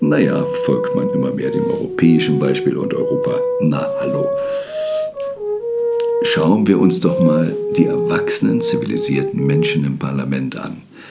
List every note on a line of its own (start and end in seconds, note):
0.00 1.40 B4
1.40 1.83 A#4
1.83 2.76 F#4
2.78 3.71 B4
3.71 4.65 C#5
4.65 5.12 D#5
5.13 5.36 C#5
5.36 5.59 G#4
5.59 6.53 A#4
6.54 7.01 F#4
7.02 7.46 C5
7.46 8.40 G#4
8.41 8.88 A#4
8.89 9.11 G#4
9.11 9.34 G4
9.35 9.82 G#4